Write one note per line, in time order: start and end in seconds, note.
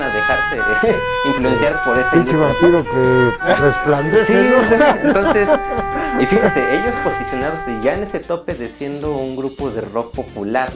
0.00 0.56 G#4
0.56 0.85 F#4
0.87 1.42 B4
1.42 1.70 A#4
1.70 2.25 F#4
2.25 2.82 B4
2.85 3.38 A#4
3.38 3.95 F#4
3.96 5.09 A4
5.09 8.20 G4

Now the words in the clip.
a dejarse influenciar por ese pinche vampiro que resplandece. entonces, y fíjate, ellos posicionados ya en ese tope de siendo un grupo de rock popular,